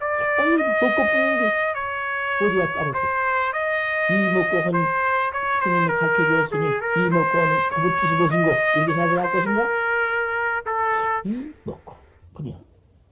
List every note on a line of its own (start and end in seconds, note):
0.00 0.57 D5
0.57 1.74 D#5
1.74 2.93 C#5
2.94 3.52 C5
3.52 4.71 D#5
4.72 5.32 C5
5.32 5.61 C#5
5.61 5.88 C5
5.88 6.48 A#4
6.51 6.80 G#4
6.80 7.10 A#4
7.11 7.70 C5
7.70 8.30 C#5
8.30 8.87 D#5
8.87 9.17 C#5
9.23 9.46 C5
9.46 10.64 A#4
10.66 11.25 A4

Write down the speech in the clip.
아, 이 먹고 뿐인데 어디가 따로 찾아. 이 먹고 한 스님이 가르쳐 주었으니 이 먹고 하는 그분 뜻이 무엇인고 이렇게 생각할 것인가? 이 먹고 그냥